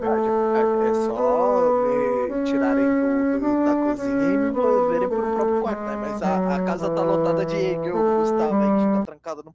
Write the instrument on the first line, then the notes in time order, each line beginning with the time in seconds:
bassoon
0.00 A3
1.15 B3
2.27 C#4
3.40 D4
3.96 C#4
4.53 B3
5.09 A3
5.64 G#3
6.22 F#3
6.77 E3
7.92 A3
8.49 G3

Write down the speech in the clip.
Verdade, é verdade. É só me tirarem do, do, da cozinha e me envolverem para um próprio quarto, né? Mas a, a casa tá lotada de girl do Gustavo aí que fica trancada no